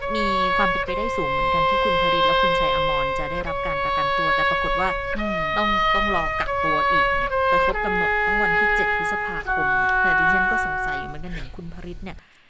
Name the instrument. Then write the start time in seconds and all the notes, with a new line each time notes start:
oboe
0.00 C#5
0.86 C5
3.45 C#5
5.17 D#5
6.46 C#5
7.30 C5
7.73 G#4
9.45 F#4